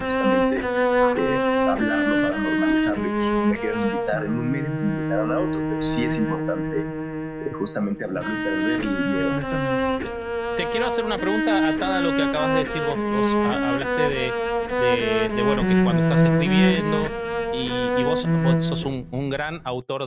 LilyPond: \new Staff \with { instrumentName = "cello" } { \time 4/4 \tempo 4 = 102 c'4 b4 c'4 d'4 | dis'4 gis4 ais4 dis4~ | dis1~ | dis2 dis'4 cis'4 |
c'4 ais2 dis'4 | cis'4 c'8 ais8 gis4 cis'8 b8 | ais4 b8 a8 gis8 fis8 e4 | fis8 gis8 ais4 b4 e4 | }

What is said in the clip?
justamente eh, hablarlo para normalizarlo. Y pues no me quieren invitar en un medio, pues me invitarán a otro, pero sí es importante eh, justamente hablarlo y perderle el miedo. Completamente. Te, quiero hacer una pregunta atada a lo que acabas de decir vos. Vos hablaste de, de, bueno, que cuando estás escribiendo y, vos, sos un, gran autor